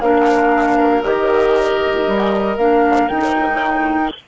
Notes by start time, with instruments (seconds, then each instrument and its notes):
0.00 bassoon A#3, clarinet D4, oboe A#4, flute F5
1.02 bassoon D#3, clarinet G4, flute D#5
2.06 bassoon G3
2.57 bassoon A#3, clarinet D4, flute F5
3.08 clarinet D#4, bassoon D#4, flute G5